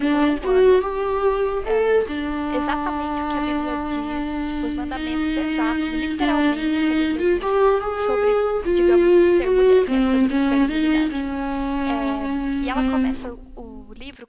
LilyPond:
\new Staff \with { instrumentName = "viola" } { \time 4/4 \tempo 4 = 146 d'4 fis'4 g'2 | a'4 d'2.~ | d'1 | dis'2. d'4 |
dis'4. f'8 g'4 gis'4~ | gis'4 f'2 fis'4 | c'4 cis'4 dis'4 cis'4~ | cis'2. c'4 | }